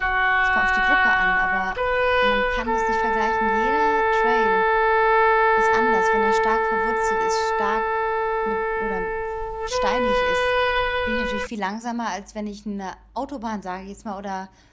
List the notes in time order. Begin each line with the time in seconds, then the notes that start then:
0.00 F#4
1.76 B4
2.66 A4
9.71 B4